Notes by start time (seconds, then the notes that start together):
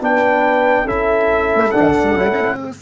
0.00 B3 D4 B4 G5
0.84 C#4 E4 A4 E5
1.71 D4 F#5
2.13 C#4 E4